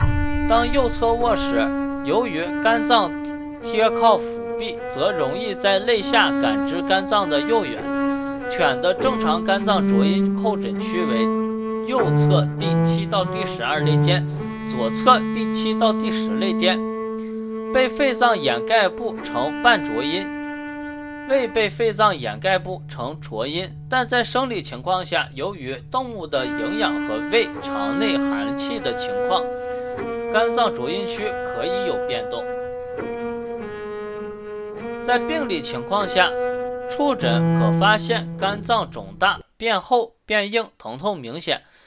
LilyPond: \new Staff \with { instrumentName = "double bass" } { \time 4/4 \tempo 4 = 50 d'4 cis'4 d'4 ais4 | b4 cis'4 d'8 cis'8 b8 a8 | g4 a4 d8 e8 fis8 d8 | a1 |
d'2 d2~ | d2 d'4 cis'4 | b4 ais4 b4. ais8 | gis4 ais4 b4 e4 | }